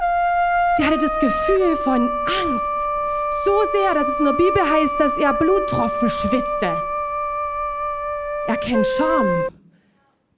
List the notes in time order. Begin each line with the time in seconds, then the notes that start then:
0.00 F5
0.79 D#5
1.58 D5
8.72 C5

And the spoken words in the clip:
Der hatte das Gefühl von Angst. So sehr, dass es in der Bibel heißt, dass er Bluttropfen schwitzte. Er kennt Scham.